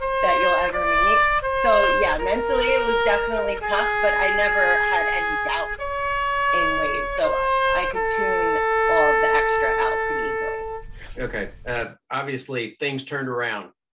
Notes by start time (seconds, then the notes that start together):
0.00 C5
0.72 D5
1.42 C5
2.18 A#4
3.61 G#4
5.79 C#5
7.22 C5
7.94 A4